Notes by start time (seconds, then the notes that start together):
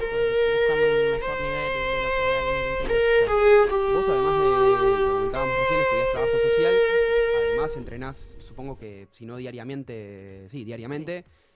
0.00 A#4
1.21 C5
2.88 A#4
3.27 G#4
3.69 G4
5.34 C5
6.16 A#4